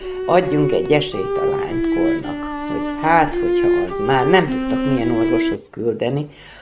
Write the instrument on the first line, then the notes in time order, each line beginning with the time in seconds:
viola
0.00 F#4
1.11 G4
1.69 E4
2.22 D4
3.31 F4
3.89 G4
4.45 C4
5.00 E4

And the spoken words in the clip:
adjunk egy esélyt a lánykornak, hogy hát, hogyha az már nem tudtak milyen orvoshoz küldeni,